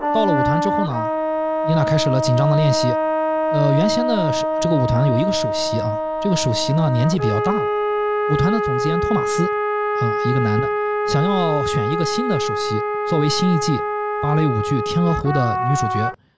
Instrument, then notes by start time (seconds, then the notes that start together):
trombone
0.00 D4
0.90 D#4
7.18 G#4
15.24 F#4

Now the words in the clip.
到了舞团之后呢，妮娜开始了紧张的练习。呃，原先的这个舞团有一个首席啊，这个首席呢年纪比较大了。舞团的总监托马斯啊，一个男的。想要选一个新的首席作为新一季芭蕾舞剧《天鹅湖》的女主角。